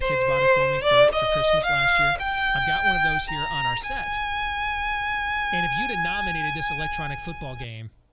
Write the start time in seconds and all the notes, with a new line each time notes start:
0.00 C5
0.81 D5
1.12 D#5
1.63 F5
2.19 G5
3.27 A#5
3.83 G#5